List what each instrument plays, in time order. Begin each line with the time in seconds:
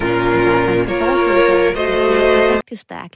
0.00 cello A#2, viola C#4, violin F4 A#4
0.87 cello A#3, viola F4, violin A#4 C#5
1.74 cello A3, viola F#4, violin C5 D#5